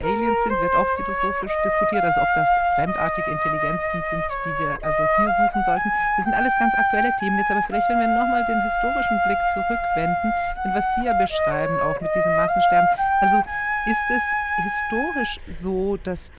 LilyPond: \new Staff \with { instrumentName = "flute" } { \time 4/4 \tempo 4 = 125 ais'4 c''4 cis''4 dis''4 | f''2 dis''2~ | dis''4 cis''4 dis''4 f''8 fis''8 | gis''4 g''2 gis''4 |
f''1~ | f''2 fis''4 f''8 dis''8 | cis''4 dis''4 f''4 g''4 | gis''1 | }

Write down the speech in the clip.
Aliens sind, wird auch philosophisch diskutiert. Also ob das fremdartige Intelligenzen sind, die wir also hier suchen sollten. Das sind alles ganz aktuelle Themen. Jetzt aber vielleicht, wenn wir nochmal den historischen Blick zurückwenden, denn was Sie ja beschreiben, auch mit diesem Massensterben, also ist es historisch so, dass